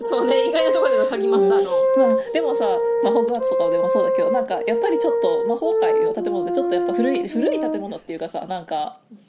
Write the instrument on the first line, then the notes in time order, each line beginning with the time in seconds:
horn
0.00 A#4
0.56 C5
1.13 G4
1.68 C5
2.25 A#4
3.36 C5
4.49 A#4
5.61 A4
6.16 F4
7.29 D#4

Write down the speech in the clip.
そうね意外なところでの鍵マスターの、まあ、でもさ、まあ、ホグワーツとかでもそうだけどなんかやっぱりちょっと魔法界の建物ってちょっとやっぱ古い古い建物っていうかさなんか